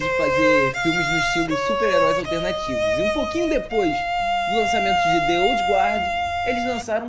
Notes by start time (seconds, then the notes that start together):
0.00 C5
0.73 F5
1.49 C#5
2.25 D#5
3.69 F5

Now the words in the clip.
de fazer filmes no estilo super-heróis alternativos. E um pouquinho depois do lançamento de The Old Guard, eles lançaram